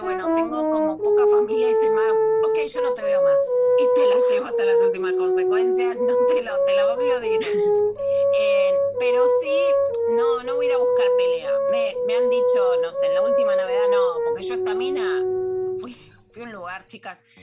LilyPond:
\new Staff \with { instrumentName = "horn" } { \time 4/4 \tempo 4 = 121 fis'8 e'8 dis'4 gis'4 a'4~ | a'4. b'8 cis''4 b'4~ | b'4 ais'4 fis'2 | b'4 cis''4 b'8 a'8 gis'4 |
cis''2 b'4 cis''4 | ais'4 b'2 cis''4 | b'2 cis''4. b'8~ | b'8 ais'8 fis'2. | }